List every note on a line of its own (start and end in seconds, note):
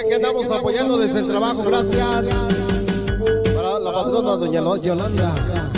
0.00 0.40 A3
0.41 0.79 B3
0.79 1.59 C4
1.64 3.18 G3
3.18 3.98 A3
4.03 4.80 B3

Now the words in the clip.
que andamos apoyando desde el trabajo, gracias. Para la patrona doña Yolanda.